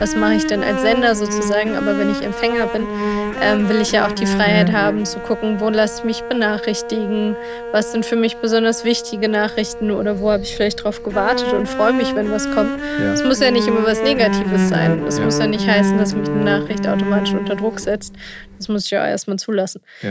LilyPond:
\new Staff \with { instrumentName = "cello" } { \time 4/4 \tempo 4 = 108 dis'4 c'4 gis4 cis'4 | ais4 gis4 c'8 ais8 gis8 g8 | f8 dis8 ais2.~ | ais1~ |
ais1 | b4 c'4 cis'4 d'4 | gis4 a8 g8 fis8 e8 d4 | g4 d4 g2 | }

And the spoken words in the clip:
was mache ich denn als Sender sozusagen, aber wenn ich Empfänger bin, ähm, will ich ja auch die Freiheit haben zu gucken, wo lasse ich mich benachrichtigen, was sind für mich besonders wichtige Nachrichten oder wo habe ich vielleicht drauf gewartet und freue mich, wenn was kommt. Es ja. muss ja nicht immer was Negatives sein. Es muss ja nicht heißen, dass mich eine Nachricht automatisch unter Druck setzt. Das muss ich ja erstmal zulassen.